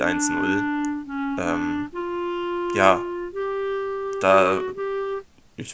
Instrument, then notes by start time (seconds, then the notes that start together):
clarinet
0.00 D4
1.05 C#4
1.40 D4
1.92 F4
3.32 G4
4.26 F#4
4.74 G4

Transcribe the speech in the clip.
1-0. Ähm, ja, da, ich,